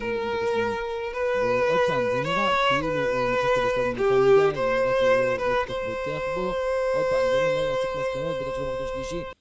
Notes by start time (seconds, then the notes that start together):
0.00 A#4
1.13 B4
2.24 C#5
2.81 B4
3.97 G4
4.54 C5
5.38 B4
5.68 C5